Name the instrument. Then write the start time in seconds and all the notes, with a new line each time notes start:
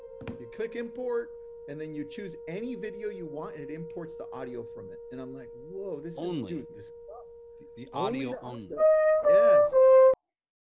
horn
0.00 A#4
8.77 D#5
9.23 D5
9.72 C5